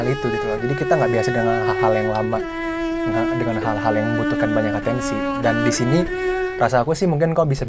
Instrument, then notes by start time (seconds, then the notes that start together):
cello
0.00 G#4
0.59 F#4
2.40 E4
3.64 D4
4.83 C#4
5.44 D4
5.75 E4
6.06 F#4